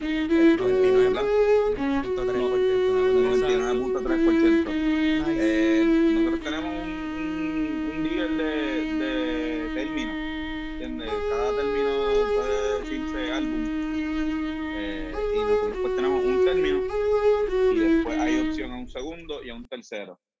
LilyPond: \new Staff \with { instrumentName = "viola" } { \time 4/4 \tempo 4 = 103 dis'8 e'8 fis'4 gis'4 cis'8 fis'8~ | fis'2. e'4 | dis'4 e'2 dis'4~ | dis'1~ |
dis'2. gis'4~ | gis'2 dis'2~ | dis'2 gis'4 fis'4~ | fis'4 gis'4 fis'8 e'8 dis'4 | }